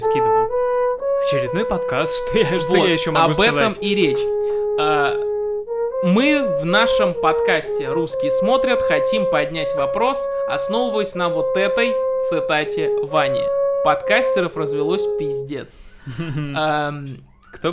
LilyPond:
\new Staff \with { instrumentName = "horn" } { \time 4/4 \tempo 4 = 124 a'4 b'4 cis''4 b'4~ | b'2.~ b'8. gis'16~ | gis'2.~ gis'8. ais'16~ | ais'16 c''8 cis''4 c''4 ais'4 gis'16~ |
gis'16 ais'8 c''2. cis''16~ | cis''2. c''4~ | c''2 gis'4 cis''4~ | cis''4 c''4 gis'2 | }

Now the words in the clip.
скидывал. Очередной подкаст, что я, что Вот, я еще могу об сказать? этом и речь. А, Мы в нашем подкасте «Русские смотрят» хотим поднять вопрос, основываясь на вот этой цитате Вани. Подкастеров развелось пиздец. Кто